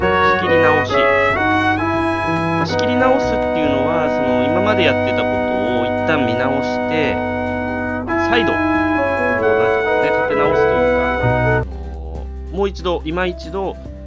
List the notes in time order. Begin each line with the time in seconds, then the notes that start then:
0.00 F#3 F#4 A#4 C#5
0.43 B3 B4 D#5
0.88 C#4 G#4 C#5 E5
1.33 D#4 F#4 B4 F#5
1.77 E4 G#5
2.24 E3
2.68 B3 D#4 F#5
8.07 E4 G#5
8.51 D#4
8.95 C#4 C#5
9.17 B3
9.38 A3 F#5
9.84 D#4 B4
10.28 G#3 E4 E5
10.52 A3 F#5
10.74 B3
11.20 B2 D#4
11.43 A4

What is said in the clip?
仕切り直し。まあ、仕切り直すっていうのは、その今までやってたことを一旦見直して、再度こう、なんていうんですかね、立て直すというか、あのー、もう一度、今一度、